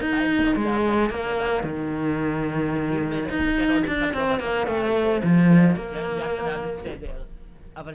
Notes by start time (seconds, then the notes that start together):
0.00 D#4
0.55 G#3
1.10 A#3
1.63 D#3
3.29 D#4
3.87 D4
4.13 C4
4.39 A#3
4.66 A3
5.23 F3
5.75 A#3